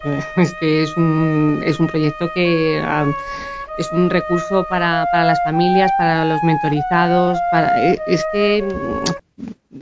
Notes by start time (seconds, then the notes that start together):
0.00 D#5
2.44 C#5
3.66 D#5
4.89 F5
5.51 G5
6.12 G#5
6.74 F#5
7.33 F5
7.96 D#5
8.57 C#5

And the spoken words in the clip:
Es que es un, es un proyecto que ah, es un recurso para, para las familias, para los mentorizados, para, eh, es que mm,